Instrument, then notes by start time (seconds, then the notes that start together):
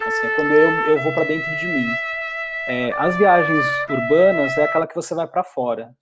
trumpet
0.00 A4
0.95 E5
2.90 D5
3.88 E5